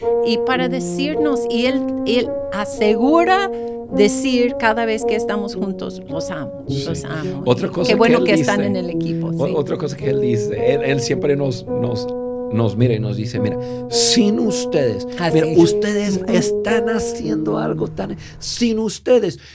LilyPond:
\new Staff \with { instrumentName = "tuba" } { \time 4/4 \tempo 4 = 108 ais4 f4 ais4 c'4 | cis'4 ais2 c'4 | cis'4 ais4 fis4 cis'4 | cis4 fis4 b2 |
e4 fis4 gis4 ais4 | fis4 b2 b,4 | b4 ais4 b4. ais8 | gis4 fis8 gis8 ais4 dis4 | }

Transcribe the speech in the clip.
Y para decirnos, y él, él asegura decir cada vez que estamos juntos, los amo, los amo. Otra cosa Qué bueno que, que están en el equipo. Otra cosa que él dice, él, él siempre nos, nos nos mira y nos dice, mira, sin ustedes, mira, ustedes están haciendo algo tan... Sin ustedes,